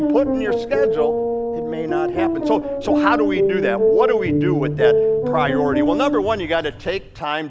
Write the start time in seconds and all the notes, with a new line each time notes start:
0.00 D4
0.25 C4
0.46 A#3
0.72 A3
0.95 A#3
1.89 F4
2.16 E4
2.40 D4
2.61 C#4
2.87 D4
3.35 G3
3.77 A3
4.25 D3
4.78 A3
5.22 B3
5.47 C4
5.72 D4